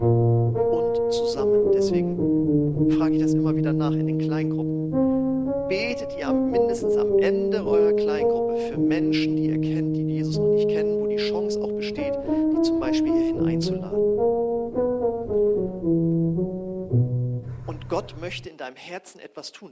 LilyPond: \new Staff \with { instrumentName = "tuba" } { \time 4/4 \tempo 4 = 110 ais,4 ais4. gis8 g8 f8 | dis8 d8 dis2.~ | dis4 c'4 cis'4. c'8 | ais8 gis8 g4 gis4 ais4 |
dis2. gis4~ | gis2 cis'8 dis'8 e'8 dis'8 | e'8 e8 fis8 gis8 ais4 b8 ais8 | gis8 fis8 e4 fis4 b,4 | }